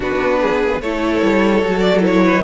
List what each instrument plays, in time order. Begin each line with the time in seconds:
0.00 cello B3, viola D4, violin F#4 B4
0.41 violin G#4
0.81 cello A3, viola E4, violin A4 C#5
1.22 cello G3
1.61 cello F#3, viola F#4
1.79 violin D5
2.00 viola E4
2.06 violin C#5
2.24 violin B4